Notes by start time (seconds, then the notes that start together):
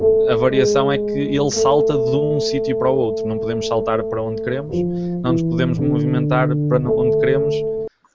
0.00 A3
0.49 G#3
1.53 A3
4.72 F3
5.24 E3
5.77 D3
6.86 A3